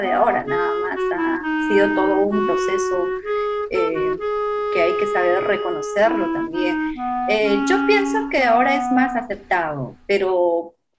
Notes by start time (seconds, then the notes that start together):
0.00 B3
0.44 G#4
0.93 F#4
1.14 E4
1.40 D#4
2.28 F#4
3.22 G#4
3.72 A4
3.92 F#4
4.17 G#4
6.03 E4
6.50 D#4
6.93 B3
7.40 C#4
8.37 B3